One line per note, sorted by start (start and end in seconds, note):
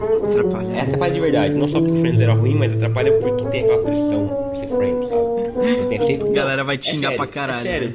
0.00 0.19 A3
0.21 0.42 G#3
0.42 0.85 F#3
0.85 1.28 C#3
1.28 1.70 D3
1.71 2.12 E3
2.12 2.97 A2
2.98 3.19 A3
3.22 3.43 B3
3.43 3.60 C#4
3.60 3.81 A3
3.84 4.27 D4
4.27 4.69 C#4
4.70 5.09 B3
5.09 5.52 A#3
5.55 5.97 B3
5.97 6.18 A#3
6.18 6.39 G#3